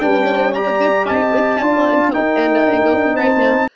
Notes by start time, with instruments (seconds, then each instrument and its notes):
0.00 tuba G3, trombone D4, horn B4, trumpet G5
0.28 horn C5
0.54 trombone G4, horn D5, trumpet A#5
1.06 tuba C4, horn D#5, trumpet A5
1.59 tuba D4, trombone F4, horn D5
2.12 trombone D#4, tuba D#4, horn A#4, trumpet G5
2.65 tuba D4
2.79 tuba D#4
2.93 tuba D4
3.16 tuba C4, horn C5, trumpet A5